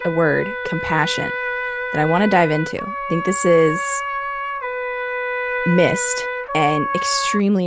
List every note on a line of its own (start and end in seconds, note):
0.00 2.76 B4
2.77 4.61 C#5
4.61 6.45 B4
6.47 7.39 C#5